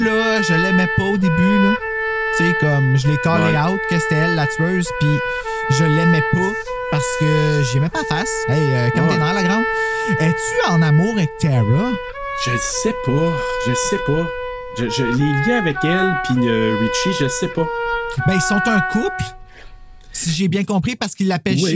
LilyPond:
\new Staff \with { instrumentName = "oboe" } { \time 4/4 \tempo 4 = 99 a'2 b'4 a'4~ | a'4 b'4 a'2 | b'4 a'2 b'4~ | b'4 a'2.~ |
a'2. b'4 | cis''4 b'2.~ | b'8 ais'8 gis'4 fis'4 b'4~ | b'4 ais'4 fis'2 | }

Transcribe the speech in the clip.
là, je l'aimais pas au début, là. Tu sais, comme je l'ai callé Ouais. out que c'était elle la tueuse, puis je l'aimais pas parce que j'aimais pas face. Hey, euh, comme Ouais. t'es dans la grande. Es-tu en amour avec Tara? Je sais pas. Je sais pas. Je, je- les liens avec elle puis euh, Richie, je sais pas. Ben, ils sont un couple, si j'ai bien compris, parce qu'ils l'appellent Oui.